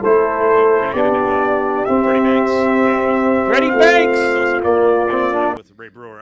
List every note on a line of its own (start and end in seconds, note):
0.00 0.93 A3
0.00 0.96 E4
0.00 0.92 A4
0.00 0.92 C5
0.92 1.86 B3
0.92 1.87 D4
0.92 3.69 G4
0.92 1.84 D5
1.84 4.62 C4
1.84 3.72 C4
1.84 3.68 E5
3.68 4.64 A3
3.68 5.56 F4
3.68 4.60 F5
4.62 5.08 A#3
4.62 5.56 A#3
4.62 5.55 D5
5.10 5.32 C4
5.32 5.55 D4